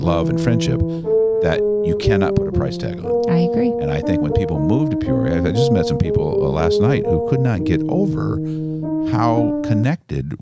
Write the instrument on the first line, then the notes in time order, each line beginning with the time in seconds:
tuba
0.02 E3
1.03 A3
1.50 G#3
2.02 G3
2.51 F3
3.03 A#3
4.02 D4
4.29 A#3
4.54 D#4
5.05 C4
5.54 A#3
6.03 G#3
6.31 G3
6.58 G#3
7.03 A#3
7.56 D#3
8.82 D#4
9.33 D4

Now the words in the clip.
love and friendship that you cannot put a price tag on. I agree. And I think when people move to Peoria, I just met some people uh, last night who could not get over how connected